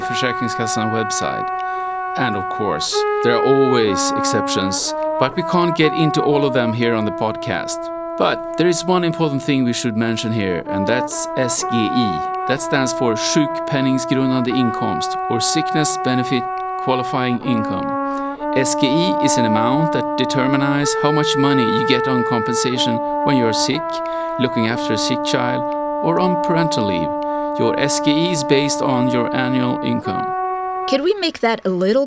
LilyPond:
\new Staff \with { instrumentName = "trombone" } { \time 4/4 \tempo 4 = 62 fis'2. gis'4 | cis'4 dis'8 e'8 fis'8 dis'8 e'4~ | e'2. d'8 e'8 | fis'4 e'2 fis'4~ |
fis'2 cis'4 d'4~ | d'4. a'2 d'8~ | d'8 e'4 d'2~ d'8~ | d'2. fis'4 | }